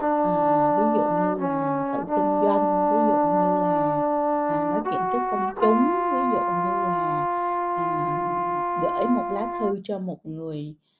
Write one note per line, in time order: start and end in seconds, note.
0.00 1.37 D4
1.37 2.07 C#4
2.07 4.84 D4
4.84 5.54 F#4
5.59 9.74 F4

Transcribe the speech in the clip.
à, ví dụ như là tự kinh doanh, ví dụ như là, à, nói chuyện trước công chúng, ví dụ như là, à, gửi một lá thư cho một người,